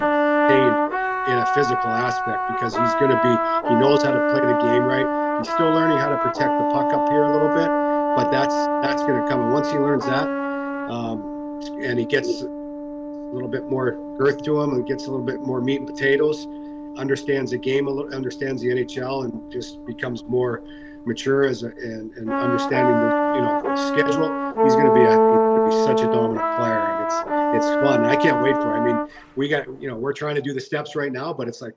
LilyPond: \new Staff \with { instrumentName = "trombone" } { \time 4/4 \tempo 4 = 66 d'4 fis'2 e'4 | d'2 e'4 d'4~ | d'2. cis'4 | d'1~ |
d'1~ | d'1~ | d'8 cis'8 d'4 cis'4 a4~ | a4 e'4 d'2 | }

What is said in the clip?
retain in a physical aspect because he's going to be he knows how to play the game right he's still learning how to protect the puck up here a little bit but that's that's going to come. And once he learns that, um, and he gets a little bit more girth to him and gets a little bit more meat and potatoes, understands the game, a little, understands the NHL, and just becomes more mature as a, and, and understanding the you know schedule. He's going to be a he's going to be such a dominant player, and it's it's fun. I can't wait for. It. I mean, we got you know we're trying to do the steps right now, but it's like